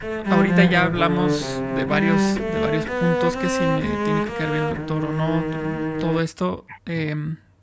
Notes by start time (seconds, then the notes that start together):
0.01 A3
0.25 G3
0.47 F3
0.71 E3
0.96 D3
1.41 C3
1.88 G3
2.38 A3
2.87 B3
3.34 C4
3.82 G#3
4.27 A#3
4.76 D#3